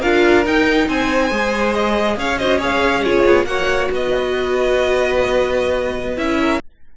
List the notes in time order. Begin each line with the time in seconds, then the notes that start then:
0.00 D4 F4 A#4 F5
0.44 D#4 G5
0.87 C4 C5 G#5
1.30 G#3 G#4
1.73 D#5
2.16 C#4 C#5 F5
2.37 F#4 C5 D#5
2.57 G#4 C#5 F5
3.03 F4 G#4 C#5
3.24 B3
3.45 A#3 F#4 C#5 F#5
3.91 B3 B4 D#5
6.16 C#4 E4 E5
6.40 A#4